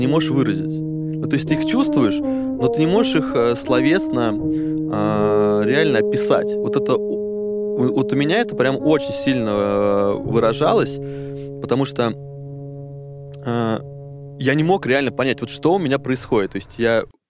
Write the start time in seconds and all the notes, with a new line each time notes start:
0.00 D#3
1.49 D#4
1.85 D4
2.22 C4
2.58 A#3
2.94 C4
3.28 C#4
3.66 D#4
4.39 D#3
5.13 G#3
8.78 C#4
10.25 C#3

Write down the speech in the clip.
не можешь выразить. Ну, то есть ты их чувствуешь, но ты не можешь их э, словесно э, реально описать. Вот это вот у меня это прям очень сильно э, выражалось, потому что э, я не мог реально понять, вот что у меня происходит. То есть я